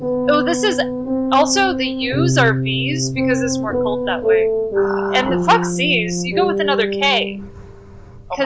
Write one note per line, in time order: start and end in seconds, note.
0.00 1.05 B3
1.05 2.10 C4
2.12 3.15 C3
3.15 3.68 C4
3.70 4.22 B3
4.22 4.71 A3
4.71 5.23 G3
5.28 6.31 F3
6.31 7.36 G3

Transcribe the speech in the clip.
Oh, this is also the U's are V's because it's more cult that way. And the fuck C's, you go with another K. oh my